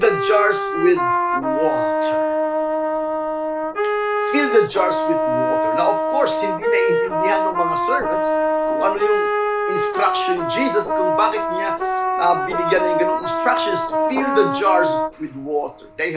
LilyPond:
\new Staff \with { instrumentName = "trombone" } { \time 4/4 \tempo 4 = 127 g'2 f'4 dis'4~ | dis'1 | gis'2 dis'2~ | dis'2 ais'4 dis'4 |
f'4 dis'2 gis'4~ | gis'4 fis'4 e'4 dis'4 | e'4 fis'4. e'8 dis'4 | e'4. dis'8 cis'4 dis'4 | }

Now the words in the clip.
the jars with water. Fill the jars with water. Now, of course, hindi naiintindihan ng mga servants kung ano yung instruction ni Jesus, kung bakit niya uh, binigyan ng ganong instructions to fill the jars with water. They